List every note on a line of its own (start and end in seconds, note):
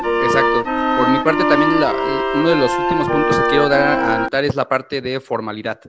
0.00 0.63 A#3
0.00 0.61 F4
0.00 0.64 D5
0.00 0.64 A#5
0.63 1.23 C4
0.63 1.25 D#4
0.63 1.24 D#5
0.63 1.25 A5
1.23 1.83 D4
1.23 1.86 F4
1.23 1.85 D5
1.23 2.47 A#5
1.83 2.44 E4
1.83 2.46 G4
1.83 3.06 C5
2.45 3.07 F4
2.45 3.69 F4
2.45 3.08 A5
3.06 3.68 A#3
3.06 3.68 D5
3.06 4.28 G5
3.68 4.28 C4
3.68 4.28 E4
3.68 3.98 C5
3.98 4.28 A#4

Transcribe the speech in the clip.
Exacto. Por mi parte, también uno de los últimos puntos que quiero dar a anotar es la parte de formalidad,